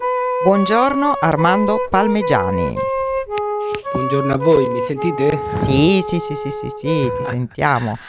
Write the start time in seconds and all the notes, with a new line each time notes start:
0.00 B4
0.51 C#5
1.35 B4
1.91 A#4
2.18 B4
2.74 C5
3.26 G#4
3.82 C#5
4.37 B4
4.93 G#4
6.82 B4